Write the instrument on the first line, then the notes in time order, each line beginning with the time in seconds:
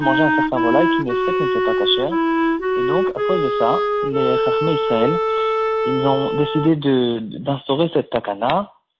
clarinet
0.00 D#4
0.53 E4
1.05 F#4
2.07 E4
2.59 F#4
3.15 G#4
4.11 A4